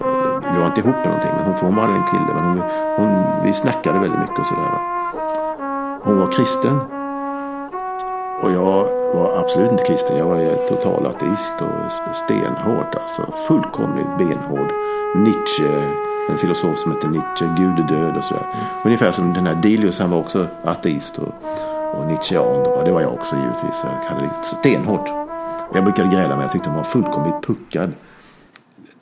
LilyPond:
\new Staff \with { instrumentName = "trombone" } { \time 4/4 \tempo 4 = 70 c'8 cis'8 dis'4 f'4 dis'4~ | dis'8 f'16 fis'16 f'4 dis'8 cis'8 c'4 | cis'4 fis'4 b2~ | b4 e'2~ e'8 dis'8 |
cis'4 gis'2. | fis'2. e'4~ | e'4 dis'4 b4 e'4~ | e'4 d'8 e'8 fis'4 e'8 d'8 | }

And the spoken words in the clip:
vi var inte ihop med någonting, men hon, hon hade en kille. Men hon, hon, vi snackade väldigt mycket och sådär. Hon var kristen. Och jag var absolut inte kristen. Jag var total ateist och stenhård. Alltså fullkomligt benhård. Nietzsche En filosof som heter Nietzsche, Gud är död och sådär. Mm. Ungefär som den här Delius, han var också ateist och, och Nietzschean. Det var jag också givetvis. Jag hade det stenhårt. Jag brukade gräla med, jag tyckte hon var fullkomligt puckad.